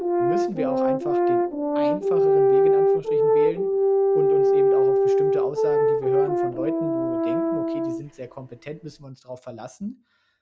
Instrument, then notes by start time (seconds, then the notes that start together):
horn
0.00 F4
0.54 C4
1.00 F4
1.51 D4
2.01 G4
3.04 A4
3.55 G4
5.54 A4
6.01 G4
6.27 F4
6.54 E4